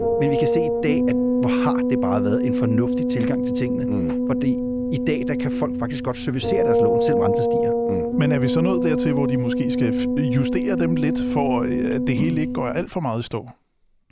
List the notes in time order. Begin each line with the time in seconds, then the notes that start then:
0.00 A#3
0.85 B3
6.43 A#3
8.10 B3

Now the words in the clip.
men vi kan se i dag, at hvor har det bare været en fornuftig tilgang til tingene. Mm. Fordi i dag, der kan folk faktisk godt servicere deres lån, selvom renten stiger. Mm. Men er vi så nået dertil, hvor de måske skal justere dem lidt, for øh, at det hele ikke går alt for meget i stå?